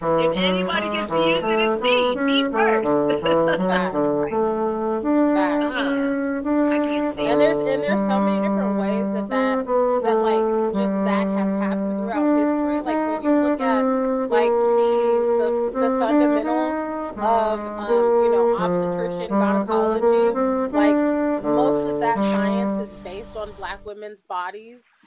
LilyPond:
\new Staff \with { instrumentName = "bassoon" } { \time 4/4 \tempo 4 = 84 e8 fis8 gis8 e8 a8 b8 cis'8 a8 | d8 e8 fis8 d8 a4 d'4 | cis'4 d'4 d4 g4~ | g4 c'8 b8 a4 g4~ |
g4 d'4 dis'8 d'8 c'4 | ais2 c'8 d'8 dis'4 | gis4 ais4 f4 g8 a8 | ais8 c'8 d'4 d4 g4 | }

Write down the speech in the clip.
If anybody gets to use it, it's me. Me first. facts, facts. Ugh, I can't stand and it. there's and there's so many different ways that that that like just that has happened throughout history like when you look at like the the the fundamentals of um you know obstetrician gynecology like most of that science is based on black women's bodies